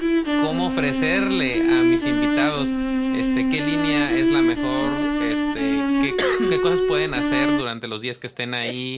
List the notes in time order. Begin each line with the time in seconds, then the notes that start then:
0.00 E4
0.25 D4
0.48 C4
1.53 E4
2.00 D4
2.55 C4
3.57 D4
4.08 E4
4.55 D4
5.56 C#4
6.07 F#4
7.14 D4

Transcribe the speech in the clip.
cómo ofrecerle a mis invitados este qué línea es la mejor, este qué, qué cosas pueden hacer durante los días que estén ahí.